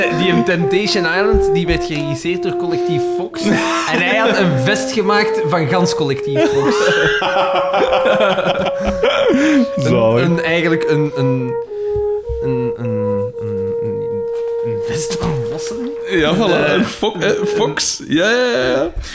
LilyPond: \new Staff \with { instrumentName = "horn" } { \time 4/4 \tempo 4 = 108 f'4 g'8 f'8 g'4 f'8 e'8 | f'2 e'4 c'4~ | c'4 a'4 ais'4 gis'4~ | gis'4 cis''4 c''4 cis''4~ |
cis''2~ cis''8 b'8 ais'4 | b'8 ais'8 gis'4 ais'4 b'4 | ais'1~ | ais'2. gis'4 | }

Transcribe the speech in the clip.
die, die Temptation Island die werd geregisseerd door collectief Fox. En hij had een vest gemaakt van gans collectief Fox. Zalig. Een, een, eigenlijk een, een, een, een, een, een, een vest van vossen. Ja, voilà. Een fo- eh, Fox. Ja, ja, ja.